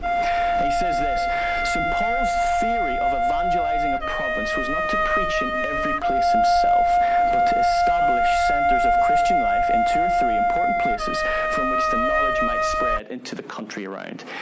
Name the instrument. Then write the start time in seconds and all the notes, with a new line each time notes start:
flute
0.02 F5
4.00 D#5
6.00 F5
10.98 D#5